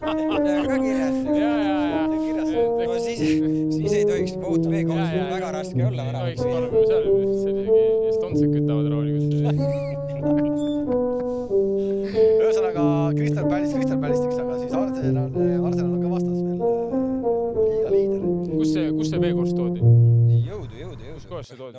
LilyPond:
\new Staff \with { instrumentName = "tuba" } { \time 4/4 \tempo 4 = 94 dis'8 d'8 c'4 d'4 dis'4 | ais4 dis4 gis8 fis8 e4 | fis4 b,4 b8 a8 g4 | a4 d2 cis'4 |
d'4 b4 g4 a4 | d4 d'8 c'8 b4 c'8 c8 | f2 ais8 c'8 ais8 a8 | g8 f8 dis4 f4 ais,4 | }